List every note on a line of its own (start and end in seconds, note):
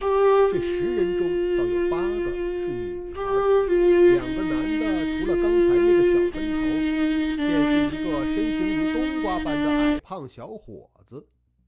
0.01 0.51 G4
0.51 3.14 F4
3.15 3.67 G4
3.67 4.20 F4
4.21 5.25 D#4
5.25 6.30 F4
6.33 7.38 D#4
7.38 7.90 D4
7.92 9.46 D#4
9.46 9.99 D4